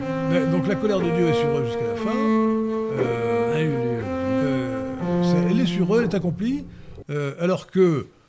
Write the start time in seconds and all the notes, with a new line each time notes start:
0.00 C4
1.01 A#3
1.98 A3
3.01 A#3
4.00 C4
5.00 F3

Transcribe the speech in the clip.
la, donc, la colère de Dieu est sur eux jusqu'à la fin. Euh, A eu lieu, oui. euh, elle est sur eux, elle est accomplie, euh, alors que